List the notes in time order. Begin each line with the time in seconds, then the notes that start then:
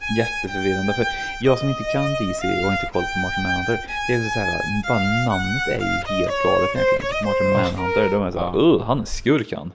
0.00 G#5
0.47 G5
1.45 D#5
2.40 F5
2.93 G5
3.87 G#5
4.83 F5
5.29 F#5
5.80 F5
6.05 D#5
6.28 C#5
6.75 C5
7.01 C#5
7.12 D#5
7.24 C5
7.77 A#4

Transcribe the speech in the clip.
Jätteförvirrande. För jag som inte kan DC och inte koll på Martian Manhunter. Det är också så här, bara namnet är ju helt galet egentligen. Martian ja. Manhunter, de är så här, ja. han är skurkan.